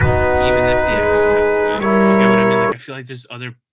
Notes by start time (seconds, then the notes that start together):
0.00 B3 D#4 F#4 B4
0.90 G#3 G#4
1.78 G3 E4 A#4 C#5